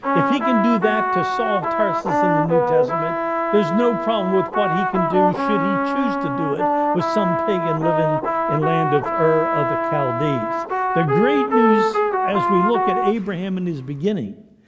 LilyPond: \new Staff \with { instrumentName = "trombone" } { \time 4/4 \tempo 4 = 146 cis'4 e'4 fis'2 | e'4 d'4 b4 e'4~ | e'2. fis'4 | e'8 d'8 cis'2. |
d'4 e'2 dis'4 | e'4 fis'4 e'2~ | e'2 fis'4 gis'4 | a'4 gis'8 fis'8 f'4 fis'4 | }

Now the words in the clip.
If he can do that to of Tarsus in the New Testament, there's no problem with what he can do should he choose to do it with some pagan living in land of Ur of the Chaldees. The great news as we look at Abraham in his beginning